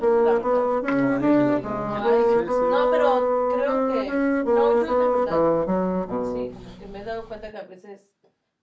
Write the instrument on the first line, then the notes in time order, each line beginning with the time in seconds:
bassoon
0.00 A#3
0.41 B3
0.81 C#4
1.20 D4
1.63 G#3
2.02 A#3
2.46 B3
3.65 C4
4.06 C#4
4.45 A#3
4.86 B3
5.29 E3
5.66 F#3
6.07 B2